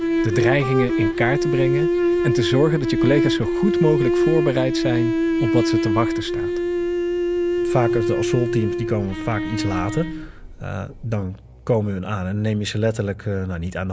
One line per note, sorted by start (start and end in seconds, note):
0.00 0.28 E4
0.29 0.57 F4
0.60 0.89 G4
0.89 1.13 E4
1.13 2.83 F4
2.83 3.39 E4
3.43 4.54 F4
4.54 6.24 E4
6.25 9.08 F4
9.10 10.23 D#4